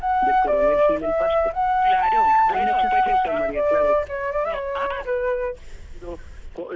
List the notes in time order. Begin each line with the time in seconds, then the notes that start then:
0.00 F#5
0.46 D5
1.01 E5
1.53 F#5
2.01 A5
2.52 F#5
3.26 E5
3.54 D5
4.08 C#5
4.32 D5
4.44 E5
4.53 C#5
5.05 B4